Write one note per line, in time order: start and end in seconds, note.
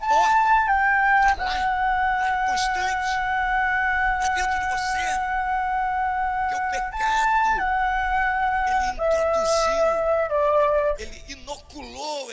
0.00 0.67 A5
0.67 1.35 G5
1.38 6.92 F#5
6.92 7.58 A5
7.58 8.93 F#5
8.97 10.29 E5
10.29 10.96 D5